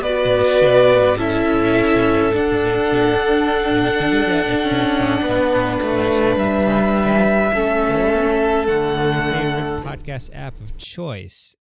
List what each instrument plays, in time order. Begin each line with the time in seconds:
0.00 cello B3, viola F#4, violin B4 D5
1.17 cello C#4, viola E4, violin A4 E5
2.32 viola D4, cello D4, violin F#5
4.63 cello C#4
5.21 cello B3, violin B4
5.82 cello A3
6.36 cello G3, violin E5
7.53 cello A3, viola C#4, violin A4
8.67 cello D3, viola A3, violin F#5